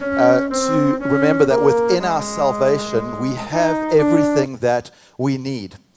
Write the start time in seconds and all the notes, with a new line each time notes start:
0.00 C#4
0.50 C4
0.99 C#4
1.49 A#3
1.98 G#3
3.51 D#4
3.97 D4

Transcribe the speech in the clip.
uh, to remember that within our salvation, we have everything that we need.